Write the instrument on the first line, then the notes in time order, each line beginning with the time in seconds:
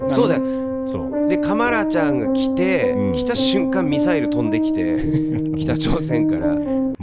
tuba
0.00 C4
1.11 D4
1.67 D#4
1.94 D4
2.22 C4
2.79 B3
3.35 C4
3.91 D4
4.44 D#4
5.03 D#3
6.09 D#4
6.41 D4
6.65 C4